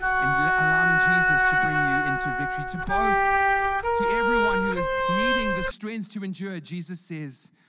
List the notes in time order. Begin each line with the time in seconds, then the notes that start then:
0.00 F#4
2.88 G4
3.83 A#4
4.75 C5